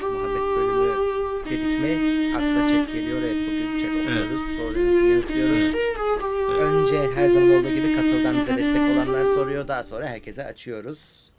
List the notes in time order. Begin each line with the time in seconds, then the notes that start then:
0.00 G4
1.45 D#4
2.38 D4
2.87 D#4
4.74 F4
5.29 D#4
5.73 A#4
5.96 G#4
6.20 G4
7.16 F4
7.63 D#4
8.33 D4
8.47 C4
8.58 D4
9.06 G4